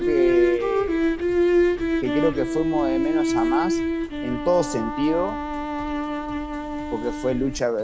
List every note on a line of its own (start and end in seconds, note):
0.00 0.58 F4
0.61 0.87 G4
0.87 1.17 E4
1.19 1.78 F4
1.78 2.04 E4
2.04 2.33 D4
2.34 4.09 E4
4.09 7.59 D4